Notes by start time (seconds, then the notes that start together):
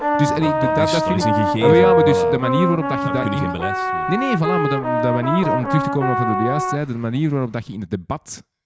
0.00 D4
0.41 D#4
1.19 D4
1.60 A#3
2.39 C4
2.78 C#4
3.61 F#4
4.42 G#4
4.82 D#4
5.22 E4
5.43 D#4
5.63 C#4
6.00 F#4